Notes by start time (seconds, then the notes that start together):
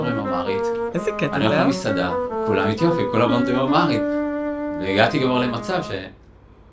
0.01 C#4
0.23 C4
0.44 A#3
0.95 G#3
1.38 F#3
1.83 C#4
2.07 B3
2.28 A3
2.77 B3
3.25 C#4
3.65 D4
5.03 G#3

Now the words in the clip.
מדברים אמרית. איזה קטע זה, אני הולך למסעדה, כולם אתיופים, כולם מדברים אמרית. והגעתי כבר למצב ש...